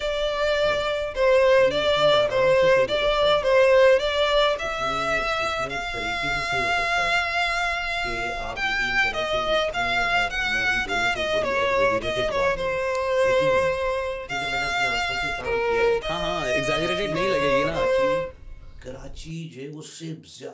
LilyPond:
\new Staff \with { instrumentName = "violin" } { \time 4/4 \tempo 4 = 105 d''2 c''4 d''4 | c''4 d''4 c''4 d''4 | e''2 f''2~ | f''2. g''4 |
dis''4 f''4 fis''4 f''8 dis''8 | cis''4 dis''8 cis''8 c''2~ | c''4 f''2 ais'4 | dis''2 cis''4 c''4 | }